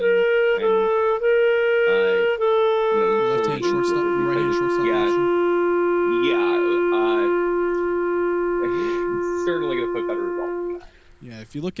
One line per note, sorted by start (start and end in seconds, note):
0.00 0.59 A#4
0.59 1.19 A4
1.19 2.38 A#4
2.38 3.58 A4
3.59 10.79 F4